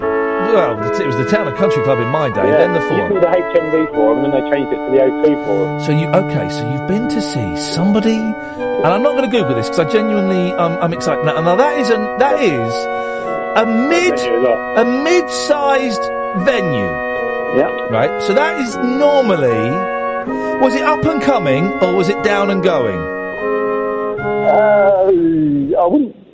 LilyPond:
<<
  \new Staff \with { instrumentName = "trumpet" } { \time 4/4 \tempo 4 = 77 a'4 b'4 cis''4 d''4 | e''4 fis''2.~ | fis''2. g''4 | fis''2 dis''2 |
fis''4 e''4 dis''2 | cis''4 dis''2 f''4 | fis''4 cis''4 dis''4 f''4~ | f''4 dis''2 f''4 | }
  \new Staff \with { instrumentName = "horn" } { \time 4/4 e'2 a'4 gis'4 | a'1~ | a'2. b'4 | cis''2 b'2 |
cis''2 b'2 | cis''4 b'2. | ais'4 cis''4 gis'2 | ais'2 gis'2 | }
  \new Staff \with { instrumentName = "trombone" } { \time 4/4 cis'4 e'2 d'4 | e'4 d'2.~ | d'1 | cis'2 fis'2~ |
fis'1~ | fis'2. gis'4 | cis'4 fis'4 dis'4 cis'4~ | cis'2 c'4 gis4 | }
  \new Staff \with { instrumentName = "tuba" } { \time 4/4 a4 gis4 a4 b4 | cis'4 d'2 d4~ | d4 d'4 cis'4 b4 | ais2 b2 |
ais2 b2 | ais4 b4 ais4 gis4 | fis4 ais4 c'4 cis'8 c'8 | ais8 gis8 fis4 gis4 cis4 | }
>>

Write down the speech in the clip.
Well, the t- it was the Town and Country Club in my day, Yeah. then the It Forum. used to be the HMV Forum, and then they changed it to the O2 Forum. So you okay? So you've been to see somebody, and I'm not going to Google this because I genuinely um, I'm excited. Now, now that is a that is a mid venue as well. a mid-sized venue. Yeah. Right. So that is normally was it up and coming or was it down and going? Uh, I wouldn't